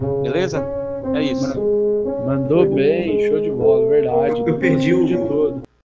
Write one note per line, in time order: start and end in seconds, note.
0.00 0.51 C#3
0.54 1.03 C#4
1.03 1.54 C4
1.55 2.04 G#3
2.04 2.54 C#4
2.54 3.05 G3
3.06 3.58 G#3
3.59 4.10 A3
4.10 4.61 A#3
4.61 5.11 C4
5.11 5.62 C#4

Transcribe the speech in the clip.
beleza? É isso. Man- Mandou bem, show de bola, verdade. Eu perdi Acima de o- tudo.